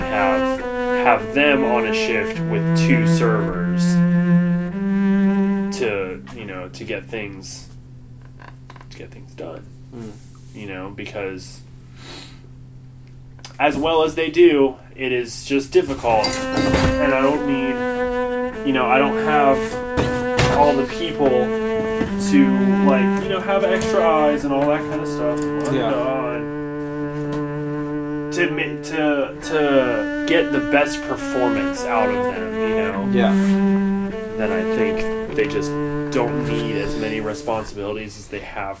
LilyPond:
\new Staff \with { instrumentName = "cello" } { \time 4/4 \tempo 4 = 51 c'8 b8 a4 e4 f4 | g4 c2.~ | c1~ | c4.~ c16 c'4 b4 a16~ |
a8. b4 a4 g4 a16~ | a8. d2.~ d16~ | d4 d'4. cis'8 b8 a8 | g4 a4 d2 | }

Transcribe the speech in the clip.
have have them on a shift with two servers to you know to get things to get things done Mm. you know because as well as they do it is just difficult and i don't need you know i don't have all the people to like you know have extra eyes and all that kind of stuff and Yeah. and to to to get the best performance out of them you know Yeah. then I think they just don't need as many responsibilities as they have